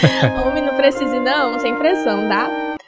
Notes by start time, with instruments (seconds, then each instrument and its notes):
0.00 tuba C4, trombone D#4, horn C5, trumpet G#5
0.45 trumpet G5
0.94 tuba D4, trombone F4, trumpet F5
1.37 horn A#4
1.86 tuba D#4, trombone D#4, trumpet G5
2.34 trombone D4